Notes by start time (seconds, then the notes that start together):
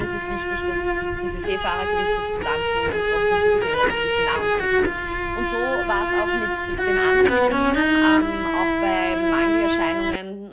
0.00 F4
1.43 G#4
2.41 A#4
2.91 G#4
3.62 A#4
3.74 B4
3.90 A#4
4.35 G#4
4.59 F#4
4.85 F4
6.77 F#4
7.28 B3
7.51 C#4
7.74 D#4
8.20 E4